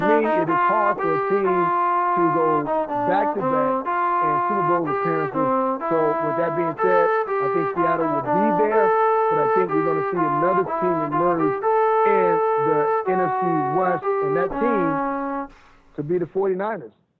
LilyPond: \new Staff \with { instrumentName = "trombone" } { \time 4/4 \tempo 4 = 124 d'8 dis'8 f'4 g'4 f'4~ | f'4. dis'8 d'4 c'4 | f'2 g'4 c'4 | e'2 a'4 g'4 |
f'8 e'8 d'4 a'2 | g'4 f'4 e'4 f'8 g'8 | a'2. fis'4~ | fis'4 g'4 cis'2 | }